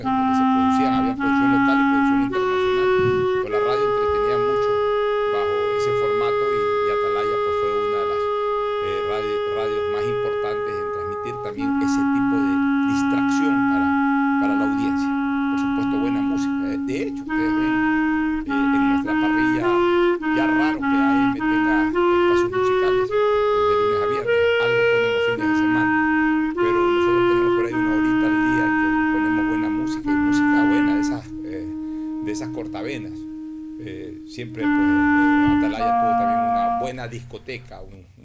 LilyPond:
\new Staff \with { instrumentName = "clarinet" } { \time 4/4 \tempo 4 = 52 c'4 cis'4 fis'4 gis'4~ | gis'1~ | gis'2 cis'2~ | cis'2. dis'4 |
cis'8 dis'8 f'8 dis'8 cis'8 dis'8 f'8 fis'8 | gis'4 ais'4 dis'4 f'4 | dis'2 d'4 dis'4~ | dis'2 d'4 ais4 | }